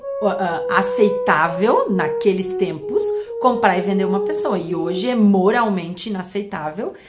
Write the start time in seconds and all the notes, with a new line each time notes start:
0.00 C#5
0.46 B4
1.42 C#5
1.63 B4
1.87 A#4
2.29 F#4
2.79 G#4
3.26 A#4
3.70 G#4
4.65 F#4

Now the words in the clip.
uh, aceitável naqueles tempos comprar e vender uma pessoa. E hoje é moralmente inaceitável,